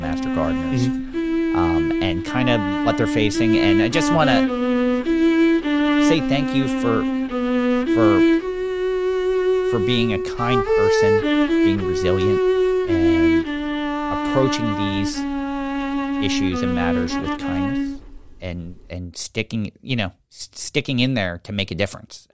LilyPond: \new Staff \with { instrumentName = "viola" } { \time 4/4 \tempo 4 = 107 c'2 e'2 | d'2 e'4 d'8 c'8 | b4 e'4 d'4 c'4~ | c'4 b4 e'4 fis'4~ |
fis'2~ fis'8 g'8 a'4 | d'8 e'8 fis'2 e'4 | d'2. cis'4~ | cis'4. b4 cis'16 d'16 cis'4 | }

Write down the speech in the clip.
Master Gardeners, um, and kind of what they're facing. And I just want to say thank you for for for being a kind person, being resilient, and approaching these issues and matters with kindness and and sticking you know sticking in there to make a difference.